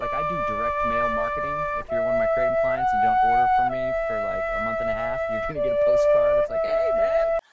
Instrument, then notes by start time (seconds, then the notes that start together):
flute
0.00 D5
1.88 E5
2.77 F#5
3.69 E5
5.54 D5
6.47 E5